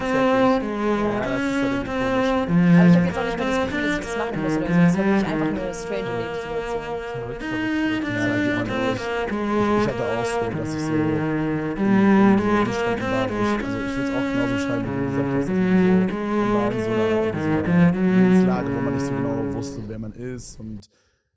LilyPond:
\new Staff \with { instrumentName = "cello" } { \time 4/4 \tempo 4 = 97 c'4 gis4 cis'4 c'4 | f4 ais8 c'8 d'8 ais8 dis8 f8 | g8 dis8 ais2. | dis'4 d'4 c'8 ais8 gis4 |
ais4 dis2 g4 | gis8 ais8 c'8 gis8 cis'2 | cis4 fis4 gis4 a4 | dis8 f8 fis4 cis2 | }